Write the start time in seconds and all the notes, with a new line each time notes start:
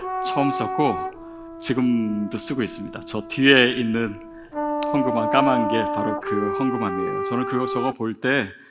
0.00 F#4
1.12 E4
4.51 D4
6.22 G4